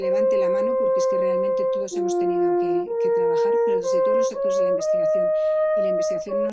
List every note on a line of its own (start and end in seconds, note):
0.00 1.91 C5
1.91 2.86 F4
2.86 3.83 A#4
3.83 4.31 C5
4.32 4.79 C#5
4.79 6.24 D#5
6.27 6.50 C#5